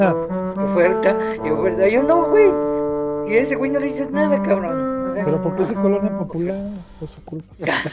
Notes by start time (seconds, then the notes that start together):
0.00 E3
0.28 F#3
0.55 G3
0.81 A3
1.37 A2
1.94 D3
4.11 G3
4.65 C4
5.17 F#3
5.73 G3